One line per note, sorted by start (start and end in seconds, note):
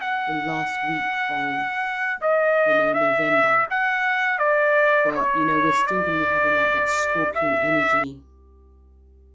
0.00 2.20 F#5
2.21 2.93 D#5
2.93 3.67 E5
3.70 4.38 F#5
4.38 5.11 D5
5.15 5.86 C#5
5.86 7.33 D5
7.34 8.04 E5